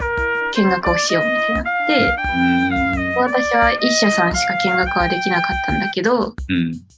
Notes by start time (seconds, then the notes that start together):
0.00 A#4
0.55 C5
0.82 D5
1.08 D#5
1.64 F5
2.17 G5
2.71 F5
2.97 D#5
3.25 D5
3.78 D#5
4.33 F5
4.86 G5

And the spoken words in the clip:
見学をしようみたいになってうん私は1社さんしか見学はできなかったんだけどうん